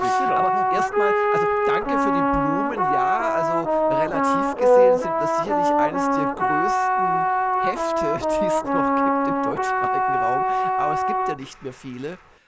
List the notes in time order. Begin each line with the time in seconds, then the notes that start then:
0.00 F#4
0.92 G#4
1.84 C#4
2.77 F#4
3.19 E4
3.64 D#4
4.10 C#4
4.56 B3
5.01 E4
5.46 D4
5.91 C#4
6.40 F#4
7.75 E4
8.20 D#4
8.64 C#4
9.56 F#4